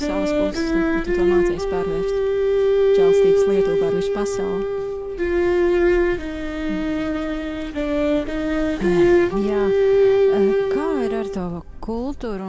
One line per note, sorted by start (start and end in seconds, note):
0.00 0.52 D4
0.55 1.05 E4
1.05 1.57 F4
1.57 5.18 G4
5.18 6.18 F4
6.18 7.73 D#4
7.74 8.25 D4
8.26 8.78 D#4
8.82 9.30 F4
9.30 11.37 G4